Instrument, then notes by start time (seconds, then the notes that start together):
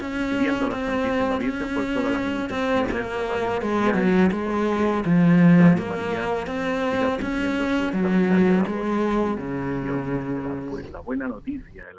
cello
0.00 C#4
0.71 C4
1.41 C#4
2.49 C4
2.91 A#3
3.61 G#3
3.94 F#3
4.31 G#3
5.05 F3
5.77 A#3
6.46 C4
7.21 C#4
7.92 F#3
8.66 G#3
9.37 C#3